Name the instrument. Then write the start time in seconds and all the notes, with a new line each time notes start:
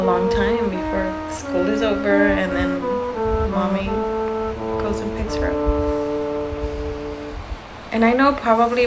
bassoon
0.00 A#3
0.71 D#4
1.42 C#4
2.07 D4
2.46 C#4
2.79 B3
3.13 A3
3.49 G3
3.85 A3
4.54 A2
5.26 D3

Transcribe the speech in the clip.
long time before school is over and then mommy goes and picks her up and i know probably